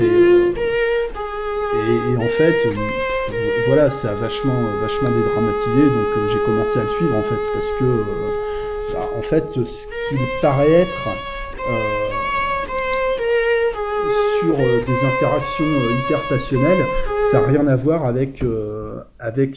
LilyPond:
\new Staff \with { instrumentName = "viola" } { \time 4/4 \tempo 4 = 109 f'4 ais'4 gis'2 | ais'4 c''4 ais'4 gis'4~ | gis'1~ | gis'1~ |
gis'2 ais'8 c''8 cis''4~ | cis''4 c''4 cis''4 c''4 | ais'4 gis'4. ais'8 c''4 | cis''2 c''4 gis'4 | }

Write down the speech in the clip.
et euh, et, en fait, pff, voilà, ça a vachement, vachement dédramatisé. Donc euh, j'ai commencé à le suivre en fait, parce que, euh, bah, en fait, ce qu'il paraît être, euh, sur euh, des interactions euh, hyper passionnelles, ça n'a rien à voir avec, euh, avec